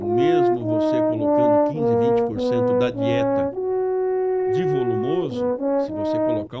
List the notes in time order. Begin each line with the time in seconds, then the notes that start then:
0.00 F4
0.59 D#4
1.17 D4
1.73 A#3
2.34 B3
2.93 C#4
3.52 F#4
5.29 B3
5.57 C#4
5.87 D#4